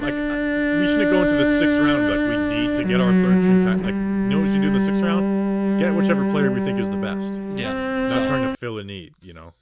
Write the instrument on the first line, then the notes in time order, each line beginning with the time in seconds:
cello
0.00 D4
2.83 F#3
3.83 G3
7.62 C4